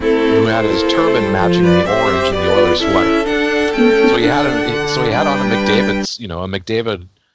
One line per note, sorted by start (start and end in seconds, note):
0.00 0.69 A3
0.00 0.46 C4
0.00 0.47 E4
0.00 0.48 A4
0.46 1.39 E4
0.46 1.61 A4
0.46 1.64 C5
0.71 0.94 A#3
0.94 1.17 A3
1.18 1.38 G3
1.38 1.84 F3
1.38 1.86 F4
1.61 1.84 B4
1.61 1.86 D5
1.85 2.32 C4
1.85 2.54 G4
1.85 2.33 C5
1.85 2.32 E5
2.32 2.80 B3
2.32 2.78 B4
2.32 2.78 D5
2.54 2.77 F4
2.78 3.27 C#4
2.78 3.24 E4
2.78 5.11 A4
2.78 3.25 E5
3.24 3.70 D4
3.24 3.74 D4
3.24 3.72 F#5
3.72 4.19 A3
3.72 4.19 C#4
3.72 4.18 G5
4.19 4.66 D4
4.19 6.05 D4
4.19 5.10 F#5
4.67 5.13 D3
5.10 6.05 G3
5.10 6.04 B4
5.10 6.03 G5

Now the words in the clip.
who had his turban matching the orange in the Oilers sweater. so he had an so he had on a McDavid's you know a McDavid